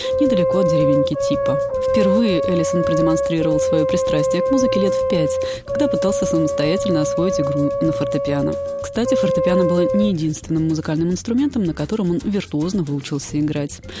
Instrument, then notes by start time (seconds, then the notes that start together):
horn
0.00 C5
1.12 C#5
1.70 C5
2.22 C#5
3.38 C5
5.66 C#5
9.03 C5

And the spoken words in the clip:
недалеко от деревеньки Типа. Впервые Эллисон продемонстрировал свое пристрастие к музыке лет в пять, когда пытался самостоятельно освоить игру на фортепиано. Кстати, фортепиано было не единственным музыкальным инструментом, на котором он виртуозно выучился играть.